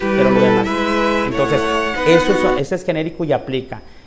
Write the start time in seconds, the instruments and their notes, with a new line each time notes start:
0.00 cello G3, viola E4, violin G4 B4
0.34 violin A4
0.63 cello G#3, violin B4 E5
1.29 cello A3, violin C#5 F#5
1.93 cello B3, viola D#4, violin B4
2.27 violin F#4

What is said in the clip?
pero lo demás sí. Entonces, eso es, ese es genérico y aplica.